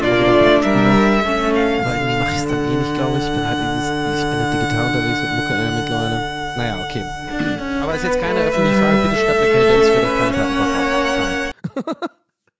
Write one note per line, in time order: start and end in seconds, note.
0.00 0.32 A#3
0.00 1.22 D4
0.00 0.61 F4
0.00 0.62 D5
0.32 0.63 A3
0.62 1.24 G3
0.62 1.22 A#4
0.62 1.53 E5
1.22 1.82 A3
1.22 1.82 C#4
1.22 7.88 A4
1.55 2.45 F5
1.82 7.28 D3
1.82 9.70 D4
2.48 8.51 F#5
7.30 7.58 D4
7.58 7.89 C#4
7.89 8.22 B3
7.89 9.10 B4
8.23 8.53 A3
8.51 9.14 G3
8.51 10.32 E5
9.14 10.33 A3
9.14 10.03 A4
9.73 11.52 C#4
10.03 10.32 B4
10.32 11.52 A#3
10.32 11.52 C#5
10.32 11.52 F#5